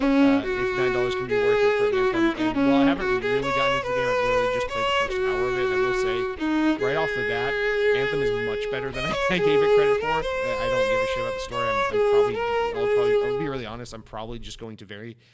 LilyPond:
\new Staff \with { instrumentName = "violin" } { \time 4/4 \tempo 4 = 141 cis'4 fis'2 gis'4~ | gis'8 fis'8 e'8 dis'8 cis'4 fis'8 gis'8 | cis''4 b'2 cis''4 | fis'2. dis'4 |
gis'1~ | gis'4 dis''8 cis''8 gis'4. ais'8 | c''2. cis''4 | gis'4 ais'4 gis'2 | }